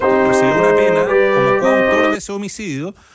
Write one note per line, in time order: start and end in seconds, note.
0.00 0.53 C4
0.00 1.06 D#4
0.00 0.56 G4
0.00 1.07 C5
0.54 1.07 G#3
0.54 1.07 C5
1.06 1.61 G3
1.06 2.15 G4
1.06 1.59 B4
1.06 1.61 D5
1.59 1.87 C4
1.59 2.13 C5
1.59 2.15 D#5
1.87 2.14 D#4